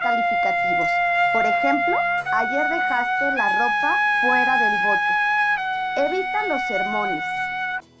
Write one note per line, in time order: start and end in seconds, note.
0.00 2.22 F5
2.25 3.36 F#5
3.36 5.57 G#5
5.57 7.79 F#5